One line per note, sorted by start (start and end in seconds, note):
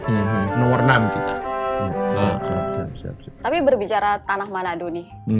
0.00 0.48 A3
0.00 0.44 E4
0.00 0.48 C#5
0.00 0.24 A5
0.24 0.48 G5
0.44 1.39 D4
0.44 0.92 D4
0.44 0.96 A4
0.44 1.42 F5
0.92 1.39 B3
0.92 2.87 G4
1.42 1.90 C4
1.42 1.91 C4
1.42 1.90 E5
1.91 2.38 G3
1.91 2.36 B3
1.91 2.39 D5
2.36 2.86 C3
2.36 2.84 G3
2.36 2.87 E5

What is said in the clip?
ya. Mhm. Nomor 6 kita. Ya, siap, Ah. siap, siap, siap, siap. Tapi berbicara tanah Manado nih, Hmm.